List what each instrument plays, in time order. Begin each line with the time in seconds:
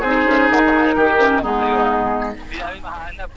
0.00 bassoon C4, clarinet D#4, oboe G#4, flute C5
0.25 bassoon C#4
0.50 bassoon D#4, flute A#4
0.95 bassoon D#3, oboe G4
1.19 clarinet C#4
1.41 bassoon G#3, clarinet B3, oboe D#4, flute G#4